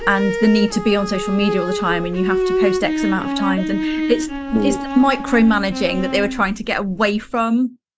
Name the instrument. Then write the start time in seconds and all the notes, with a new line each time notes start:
viola
0.00 A#4
0.70 G#4
2.15 F#4
2.81 D#4
3.21 C#4
3.56 D#4
4.28 C#4
5.70 C4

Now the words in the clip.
and the need to be on social media all the time and you have to post x amount of times and it's mm. it's the micromanaging that they were trying to get away from